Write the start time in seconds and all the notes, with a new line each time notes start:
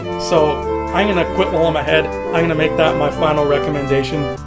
0.00 F3 F4 A4 D5
0.32 G3
0.62 A3 E4 C5
0.95 G3
1.25 F#3 D4
1.57 D3
1.88 G3 G4 B4
2.20 G#3 F4
2.51 A3 C4 E4 C5
2.82 G3
3.12 F3 A4 D5
3.45 G3 B3 G4
3.72 C3 C4 E5
4.08 B3 D5